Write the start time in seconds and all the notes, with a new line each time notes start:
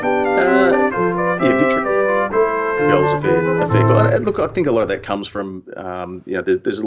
0.00 B3 D4 G4 G5
0.25 F5
0.45 C4 E5
0.71 D4 D5
0.91 F3 F4 A4 C5
1.15 B4 D5
1.38 C4 G4 C5 E5
1.83 G3 B4 D5
2.07 F4
2.30 A3 E4 A4 C5
2.76 D3 F4
3.00 D4
3.21 E3 B3 G#4 B4
3.44 C4
3.57 D4
3.68 A2 C4 E4 A4